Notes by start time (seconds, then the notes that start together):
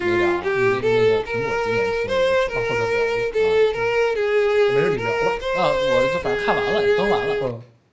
0.00 F4
0.43 G4
0.82 A4
1.25 A#4
2.07 C5
2.48 A#4
3.33 A4
3.73 A#4
4.15 G#4
4.97 A#4
5.40 C5
6.23 G#4